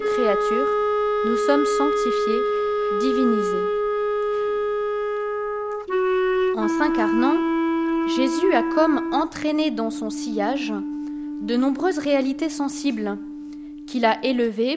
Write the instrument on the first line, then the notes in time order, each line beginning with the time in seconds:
clarinet
0.00 G#4
5.88 F#4
6.57 E4
9.28 D4